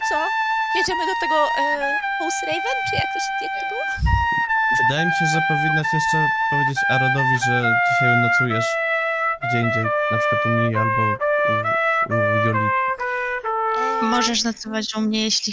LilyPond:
\new Staff \with { instrumentName = "trumpet" } { \time 4/4 \tempo 4 = 134 a''2 ais''2 | gis''8 g''2.~ g''8~ | g''4 ais''4 a''4 g''4~ | g''4 a''2 g''4 |
a''8 g''8 f''2 e''4~ | e''4 f''8 e''8 d''2 | c''4 d''4 e''4 d''4 | c''4 b'4 a'2 | }